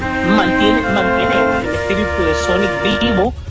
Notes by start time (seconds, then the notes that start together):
0.00 C4 D#4 C5 G5
0.79 A3 C4 F5
1.62 A#3 F4 A#4 D5